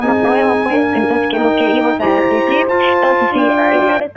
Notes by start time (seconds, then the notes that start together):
0.00 C4 D#4 G#4 G#5
0.68 A#3 D4 A#4
1.32 D#4 G5
1.99 E4 G4 C5 A#5
2.67 F4 A5
3.30 D4 D5 G5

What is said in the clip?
una prueba, pues, entonces, ¿qué es lo que ibas a decir? Entonces, si eres